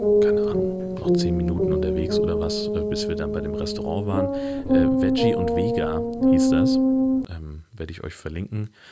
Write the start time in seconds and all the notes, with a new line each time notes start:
0.00 G#3
0.51 F#3
1.05 F3
1.58 F#3
2.08 G#3
4.12 C#4
4.68 C4
5.17 A#3
6.20 C4